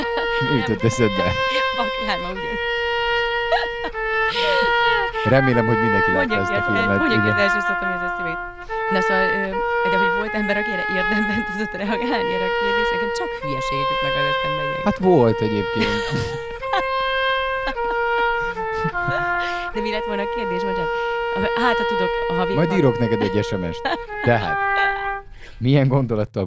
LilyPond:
\new Staff \with { instrumentName = "oboe" } { \time 4/4 \tempo 4 = 76 ais'4 c''2 ais'4~ | ais'4 a'8 ais'4 a'16 g'16 a'4 | f'2. a'4 | ais'4 gis'2 ais'4~ |
ais'4 c''2 ais'4~ | ais'4 c''4. ais'4 a'8 | f'4 ais'2.~ | ais'2~ ais'8 gis'8 g'4 | }